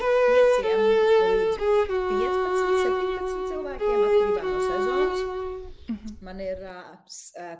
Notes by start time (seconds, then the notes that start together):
0.00 B4
0.62 A4
1.58 G#4
1.88 F#4
3.78 G#4
4.41 F#4